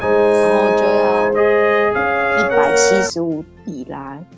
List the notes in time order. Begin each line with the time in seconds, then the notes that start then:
0.00 G#3 D#4 C5 G#5
1.34 G#4 D#5
1.94 C#4 C#5 F5
2.49 A#3 A#4 F#5